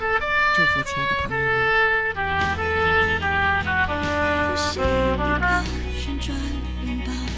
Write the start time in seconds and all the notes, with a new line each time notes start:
0.00 A4
0.20 D5
0.85 C#5
1.29 A4
2.15 G4
2.56 A4
3.20 G4
3.65 F#4
3.87 D4
4.77 C4
5.17 D4
5.40 F4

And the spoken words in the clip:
祝福亲爱的朋友们。呼吸，依靠，旋转，拥抱，